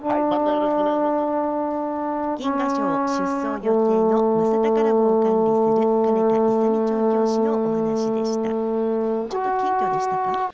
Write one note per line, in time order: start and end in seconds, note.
0.00 2.39 D4
2.39 3.59 C#4
3.59 9.29 A3
9.31 10.51 F#4